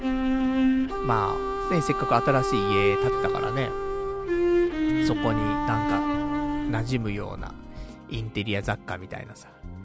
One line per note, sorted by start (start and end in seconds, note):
0.00 0.86 C4
0.89 4.27 G4
4.27 4.70 F4
4.72 5.14 D#4
5.14 6.86 D4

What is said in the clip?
まあ、ね、せっかく新しい家建てたからね、そこになんか、馴染むような、インテリア雑貨みたいなさ。